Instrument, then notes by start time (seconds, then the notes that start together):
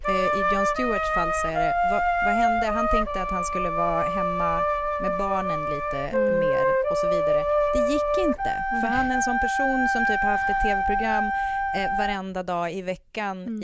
flute
0.03 D5
0.75 D#5
1.54 F5
2.65 D#5
3.05 D5
6.11 C5
6.83 D5
8.37 G5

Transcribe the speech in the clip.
Eh, I Jon Stewarts fall så är det, vad, vad hände? Han tänkte att han skulle vara hemma med barnen lite Mm. mer och så vidare. Det gick inte, Mm. för han är en sån person som typ har haft ett tv-program eh, varenda dag i veckan Mm.